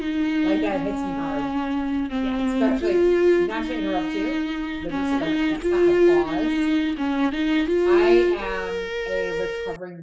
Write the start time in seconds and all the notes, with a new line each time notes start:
0.00 D#4
0.72 C#4
2.09 C4
2.81 F4
3.49 D#4
4.90 C#4
5.21 D#4
5.62 F4
6.26 D#4
6.97 C#4
7.32 D#4
7.66 F4
8.40 A#4